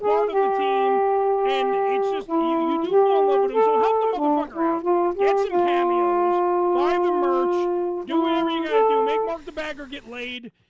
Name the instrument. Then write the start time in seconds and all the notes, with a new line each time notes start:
saxophone
0.00 G#4
0.29 G4
2.25 E4
2.88 G4
3.51 A4
4.15 D4
4.52 E4
4.82 F4
5.14 G4
5.46 F4
8.06 E4
8.69 A4